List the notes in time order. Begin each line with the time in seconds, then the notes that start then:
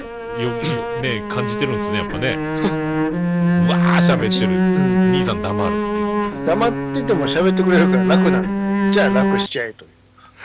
0.00 A#3
1.04 G#3
2.11 D#3
3.12 F3
4.21 F#3
5.28 G#3
6.32 C#3
7.38 F#3
8.44 G3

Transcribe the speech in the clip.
よ、よ、ね、感じてるんですね、やっぱね。うわー喋ってる。うん。兄さん黙るっていう。黙ってても喋ってくれるから楽なんで、じゃあ楽しちゃえという。